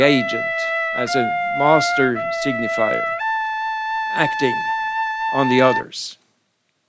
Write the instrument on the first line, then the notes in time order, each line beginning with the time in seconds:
trumpet
0.00 E5
1.06 F5
2.15 E5
3.19 A5